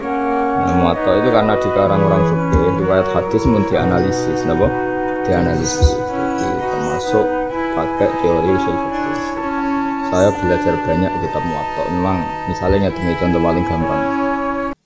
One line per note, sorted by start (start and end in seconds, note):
0.00 0.93 A#3
0.00 0.93 C#4
0.00 1.40 C#5
0.00 0.93 F#5
0.93 1.86 B3
0.93 1.40 D#4
0.93 1.86 D#5
1.40 1.88 F#4
1.40 2.80 B4
1.86 2.79 E3
1.86 2.34 G#4
1.86 3.73 C#5
2.34 2.80 C#4
2.80 3.74 F#3
2.80 3.27 F#4
2.80 3.71 A#4
3.27 3.74 E4
3.71 6.09 D#4
3.71 5.59 F#4
3.71 5.62 B4
3.78 5.61 B2
5.61 6.07 B3
5.61 8.42 B4
5.61 7.49 F#5
6.07 6.54 C#4
6.07 6.55 E4
6.58 7.03 D#4
6.58 7.02 F#4
7.02 7.49 B3
7.02 7.49 D#4
7.49 7.95 E4
7.49 10.31 E4
7.49 9.35 G#5
7.95 8.42 D#4
8.42 8.89 C#4
8.42 10.29 C#5
8.90 9.37 D4
9.35 10.29 C#4
9.35 12.87 A5
10.29 11.23 D4
10.29 12.86 F#4
10.29 13.80 B4
11.25 12.87 D#4
12.86 14.73 E4
12.86 13.81 E4
12.86 14.73 G#5
13.80 14.73 C#4
13.80 14.73 C#5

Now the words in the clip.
Nah Muwatta itu karena dikarang orang fikih, riwayat hadis mun dianalisis, napa? Dianalisis. Jadi termasuk pakai teori usul fikih. Saya belajar banyak kitab Muwatta. Memang misalnya ngerti contoh paling gampang